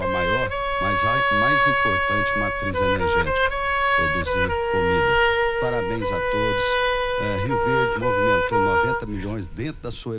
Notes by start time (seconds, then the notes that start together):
0.00 C5
0.50 C#5
2.73 B4
2.99 A#4
3.25 C5
3.49 C#5
4.25 B4
4.48 A#4
6.00 B4
7.49 A#4
8.01 B4
8.50 A#4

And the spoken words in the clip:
a maior, mas a mais importante matriz energética, produzir comida. Parabéns a todos. É, Rio Verde movimentou 90 milhões dentro da sua